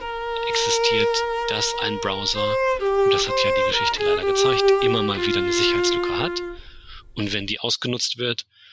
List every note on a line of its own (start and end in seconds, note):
0.00 2.33 A#4
2.33 2.79 C5
2.79 3.26 G4
3.27 3.72 C5
3.72 3.95 A#4
3.98 4.21 G#4
4.21 5.15 G4
5.16 6.56 F4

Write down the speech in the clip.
existiert, dass ein Browser, und das hat ja die Geschichte leider gezeigt, immer mal wieder eine Sicherheitslücke hat. Und wenn die ausgenutzt wird,